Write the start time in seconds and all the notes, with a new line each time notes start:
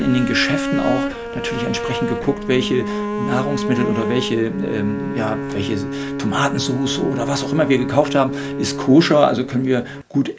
0.00 C#4
1.11 A#3
2.24 G#3
4.46 C#3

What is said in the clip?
in den Geschäften auch natürlich entsprechend geguckt, welche Nahrungsmittel oder welche, ähm, ja, welche Tomatensauce oder was auch immer wir gekauft haben, ist koscher, also können wir gut